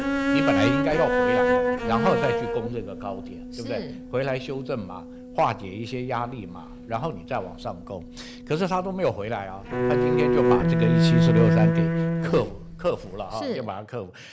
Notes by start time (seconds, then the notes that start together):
0.00 C#4
0.94 B3
1.78 A#3
2.66 B3
9.71 B2
10.60 E3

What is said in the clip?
你本来应该要回来的，然后再去攻这个高点，嗯、对不对？回来修正嘛。化解一些压力嘛，然后你再往上攻，可是他都没有回来啊，他今天就把这个一七四六三给克服克服了哈，是就把它克服。